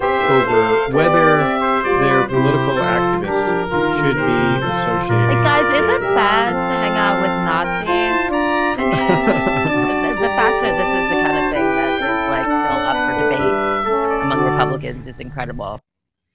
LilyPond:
<<
  \new Staff \with { instrumentName = "oboe" } { \time 4/4 \tempo 4 = 130 e''4 f''4 d''4 e''4 | d''4 c''2 ais'4~ | ais'4 c''2 d''4~ | d''4 e''4 f''2~ |
f''8 g''8 a''4 ais''4 c'''8 ais''8 | a''2 ais''4 a''4~ | a''4 g''2 fis''4~ | fis''4 e''4. d''4. | }
  \new Staff \with { instrumentName = "trumpet" } { \time 4/4 c''2 d''4. c''8~ | c''8 b'8 g'4 a'4 g'4 | ais'2 a'4 ais'4~ | ais'2 a'2~ |
a'8 ais'8 c''4 d''4 e''4~ | e''4 d''2.~ | d''8 c''8 b'4 a'2 | b'2 a'2 | }
  \new Staff \with { instrumentName = "saxophone" } { \time 4/4 g'4 a'4 g'2 | f'4 e'4 f'4 d'4 | f'4 g'4 f'2~ | f'4 g'4 c'2~ |
c'4 f'2 g'4~ | g'4 fis'4 g'2 | fis'4 g'4 e'4 d'4~ | d'2 cis'4 fis'4 | }
  \new Staff \with { instrumentName = "tuba" } { \time 4/4 c'8 b8 a4 b4 c'4 | g4 c4 f4 g8 f8 | dis8 d8 dis8 c8 f4 ais,4 | ais8 a8 g4 f2~ |
f4 f'8 e'8 d'4 c'4~ | c'4 d'4 g8 a8 b8 c'8 | d'4 e'4 cis'4 d'8 cis'8 | b8 a8 g4 a4 d4 | }
>>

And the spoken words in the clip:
over whether their political activists should be associating. Like, guys, is it bad to hang out with Nazis? I mean, the, the fact that this is the kind of thing that is like still up for debate among Republicans is incredible.